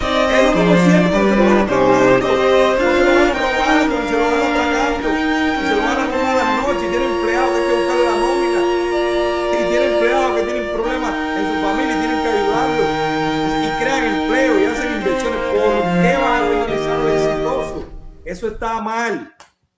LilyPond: <<
  \new Staff \with { instrumentName = "violin" } { \time 4/4 \tempo 4 = 108 dis''4 d''2 c''4 | dis''4 f''4 g''4 f''4~ | f''4 g''2 a''4 | ais''1~ |
ais''2.~ ais''8 g''8~ | g''1~ | g''1 | f''2 dis''2 | }
  \new Staff \with { instrumentName = "violin" } { \time 4/4 d''8 c''4. b'4 g'4 | c''4. ais'2~ ais'8~ | ais'2. c''4 | cis''1 |
d''2.~ d''8 ais'8~ | ais'1~ | ais'2. c''4~ | c''4 ais'8 gis'8 g'2 | }
  \new Staff \with { instrumentName = "viola" } { \time 4/4 dis'8 g'8 gis'8 d'8 g'8 f'8 dis'4 | g'4 f'4 dis'4 d'4~ | d'4 dis'2. | f'1~ |
f'2.~ f'8 dis'8~ | dis'1~ | dis'1~ | dis'4 d'4 ais2 | }
  \new Staff \with { instrumentName = "cello" } { \time 4/4 c'4 f4 g4 c4 | c'4 d'4 dis'4 ais4~ | ais4 dis'4 cis'4 c'4 | ais1~ |
ais2.~ ais8 dis'8~ | dis'2~ dis'8 dis4.~ | dis4 dis'4. d'8 c'8 ais8 | gis8 f8 ais4 dis2 | }
>>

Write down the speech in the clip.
El 1%, pero se lo gana trabajando. No se lo gana robando, ni se lo gana atracando. Y se lo gana con malas noches. Y tiene empleados que hay que buscarle la nómina. Y tiene empleados que tienen problemas en su familia y tienen que ayudarlo y crean empleo y hacen inversiones. ¿Por qué vas a penalizar al exitoso? Eso está mal.